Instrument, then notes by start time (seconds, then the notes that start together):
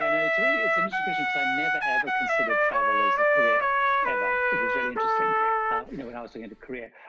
trumpet
0.00 E5
0.91 F#5
1.81 G#5
2.06 F#5
2.29 E5
2.49 D5
2.72 C#5
3.17 D5
3.60 C#5
4.05 B4
4.96 A4